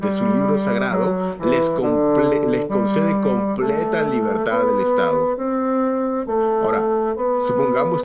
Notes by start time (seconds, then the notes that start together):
0.00 G3
0.90 F#3
1.39 E3
1.80 D3
2.68 G3
3.59 A3
4.48 B3
5.36 C4
6.26 A3
7.16 B3